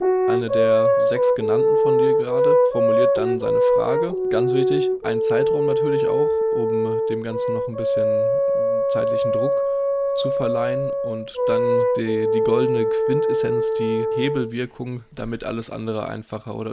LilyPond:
\new Staff \with { instrumentName = "horn" } { \time 4/4 \tempo 4 = 132 fis'4 cis''4. b'8 a'4~ | a'4 b'4 cis''4 fis'8 b'8~ | b'8 ais'8 fis'2 a'4~ | a'1 |
b'4 cis''2.~ | cis''1~ | cis''4 b'4. a'4.~ | a'1 | }